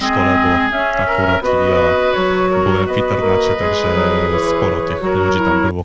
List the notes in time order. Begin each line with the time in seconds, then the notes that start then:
0.00 G#3 C4 G#4 D#5
0.70 C#4 E5
1.07 A#4
1.40 B3 F#4 B4 D#5
2.13 F#3 C#5
2.50 A#4
2.86 B3 B4 D#5
3.20 A#3
3.59 G#3 G#4
3.94 F#3
4.29 E3 C#5
4.99 F#3 F#4 A#4
5.35 E4